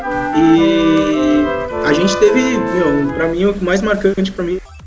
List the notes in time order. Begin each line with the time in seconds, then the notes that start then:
0.00 B3 D4 G4 G5
0.31 A3 A4
0.54 G3 G4 B4 D5
1.12 C4 C5 E5
1.43 B3
1.67 A3 F4 B4 D5
1.98 G#3
2.23 A3 E4 C5
2.52 A2 A4
2.78 E3 B4
3.06 G#4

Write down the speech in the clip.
E a gente teve, meu, pra mim o mais marcante para mim